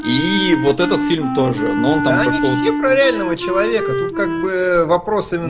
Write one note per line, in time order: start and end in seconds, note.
0.00 0.74 D#4
0.77 1.14 D4
1.18 1.54 C4
1.54 2.99 D4
2.99 3.36 E4
3.38 3.74 F4
3.74 4.11 G4
4.11 4.48 E4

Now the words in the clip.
И вот этот фильм тоже. Но он там Да про они все про реального человека. Тут как бы вопрос именно...